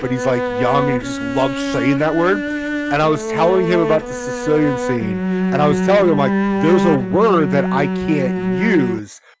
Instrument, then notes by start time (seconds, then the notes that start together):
cello
0.00 B3
1.01 C#4
2.00 D4
3.00 A3
4.00 B3
5.00 F#3
6.02 G3
6.98 F#3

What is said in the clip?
but he's like young, and he just loves saying that word. And I was telling him about the Sicilian scene, and I was telling him like, there's a word that I can't use.